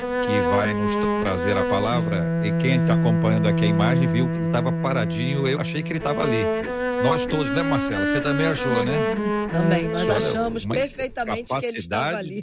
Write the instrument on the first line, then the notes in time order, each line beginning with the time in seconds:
cello
0.00 B3
0.63 G#3
1.27 B3
1.90 E3
6.00 A3
6.65 B3
7.31 C#4
7.92 D4
8.22 C#4
8.56 B3
8.87 A3
9.16 G#3
9.51 E3
9.81 A3